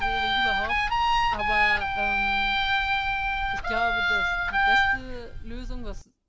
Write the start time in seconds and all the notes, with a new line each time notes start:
0.00 G5
0.68 G#5
0.90 A#5
1.38 G#5
1.80 G5
3.63 F5
4.52 G5